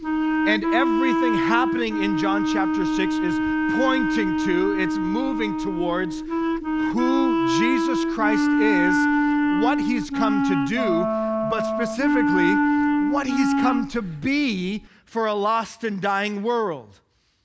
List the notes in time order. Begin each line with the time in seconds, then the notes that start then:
0.00 D#4
0.59 E4
1.86 D#4
6.27 E4
6.61 D#4
6.94 E4
8.16 D4
10.09 C#4
10.73 A3
11.98 D4
13.23 C#4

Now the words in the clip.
And everything happening in John chapter 6 is pointing to, it's moving towards who Jesus Christ is, what he's come to do, but specifically, what he's come to be for a lost and dying world.